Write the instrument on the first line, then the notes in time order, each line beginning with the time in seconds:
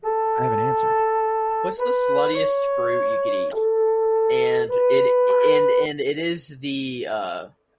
horn
0.02 A4
1.78 B4
2.34 C#5
3.53 A4
4.68 B4